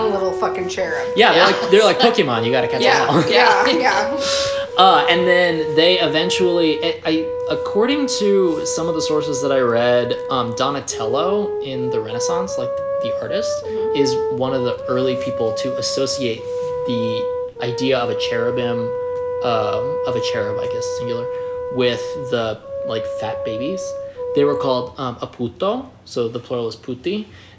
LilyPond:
\new Staff \with { instrumentName = "horn" } { \time 4/4 \tempo 4 = 77 fis'4 b'2 ais'4 | b'4 cis''4 b'4 ais'4~ | ais'4 b'2.~ | b'2 gis'4 a'8 b'8 |
cis''4 d''8 a'4 b'8 cis''4~ | cis''4 b'4. ais'8 b'4~ | b'1~ | b'4 cis''2 b'4 | }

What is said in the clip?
One little fucking cherub. Yeah, they're like they're like Pokemon. You got to catch Yeah. them all. Yeah. Yeah. Uh, and then they eventually, I, I, according to some of the sources that I read, um, Donatello in the Renaissance, like the artist, is one of the early people to associate the idea of a cherubim, um, of a cherub, I guess singular, with the like fat babies. They were called um, a putto, so the plural is putti.